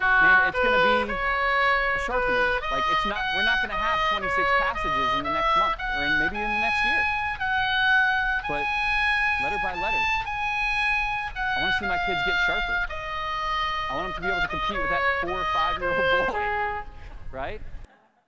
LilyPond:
\new Staff \with { instrumentName = "oboe" } { \time 4/4 \tempo 4 = 114 fis'4 b'4 cis''2 | b'4 dis''4 fis''4 dis''4 | cis''4 dis''4 e''4 fis''4 | gis''2 fis''2 |
gis''2~ gis''8 a''4 gis''8~ | gis''4. fis''4 f''4.~ | f''8 dis''2~ dis''8 f''8 dis''8 | cis''4 dis''4 c''4 gis'4 | }